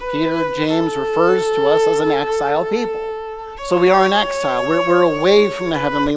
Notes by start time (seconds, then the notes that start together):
0.00 B4
0.68 A4
3.57 C#5
5.72 B4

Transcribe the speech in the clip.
Peter, James refers to us as an exile people. So we are in exile, we're, we're away from the heavenly